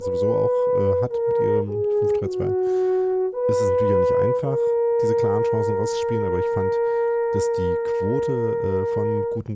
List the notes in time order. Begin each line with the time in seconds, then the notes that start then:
0.00 B4
1.10 A#4
1.67 G#4
2.22 F#4
3.32 B4
4.43 A#4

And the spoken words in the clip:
sowieso auch äh, hat mit ihrem 5-3-2, ist es natürlich auch nicht einfach, diese klaren Chancen rauszuspielen, aber ich fand, dass die Quote äh, von guten